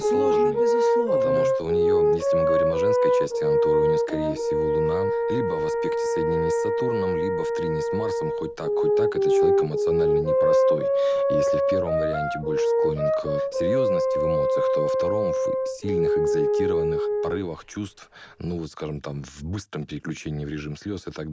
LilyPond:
\new Staff \with { instrumentName = "horn" } { \time 4/4 \tempo 4 = 110 gis'4 ais'4 c''4 gis'4 | cis''4 b'4 ais'4. dis'8 | ais'1~ | ais'2.~ ais'8. gis'16~ |
gis'8. g'4 gis'4 c''4 cis''16~ | cis''4.~ cis''16 dis''8 f''8 ais'4 dis''16~ | dis''16 cis''8 c''2.~ c''16~ | c''4 gis'2. | }